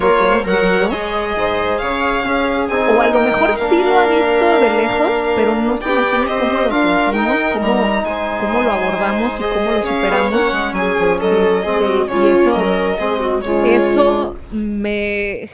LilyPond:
<<
  \new Staff \with { instrumentName = "violin" } { \time 4/4 \tempo 4 = 134 cis''4 fis''4 dis''2 | f''2 gis''4 g''4 | f''1~ | f''4 g''4 dis''4 f''4 |
g''4 ais''4 gis''2~ | gis''4 dis''4 f''4 fis''4 | gis''4 dis''2 cis''4 | dis''2 cis''2 | }
  \new Staff \with { instrumentName = "viola" } { \time 4/4 ais'8 c''8 cis''2 c''4 | cis''4 gis'2 ais'4~ | ais'1~ | ais'4 d''4 c''4 ais'4~ |
ais'2 c''2~ | c''2 cis''2 | gis'4 a'4 gis'8 fis'8 f'4 | ais'4 gis'8 fis'8 f'2 | }
  \new Staff \with { instrumentName = "trombone" } { \time 4/4 f'4 ais'4 gis'2~ | gis'4 cis'4 dis'2 | d'1~ | d'4 g'2 f'4 |
dis'1~ | dis'4 gis'2 cis'4~ | cis'2 c'4 cis'4~ | cis'4 c'4 gis2 | }
  \new Staff \with { instrumentName = "bassoon" } { \time 4/4 ais4 fis4 gis4 gis,4 | cis4 cis'4 c'4 ais8 gis8 | ais1~ | ais4 b4 c'4 d'4 |
dis'4 g4 gis2~ | gis2 cis'8 b8 ais8 gis8 | fis8 f8 fis4 gis4 cis4 | fis4 gis4 cis2 | }
>>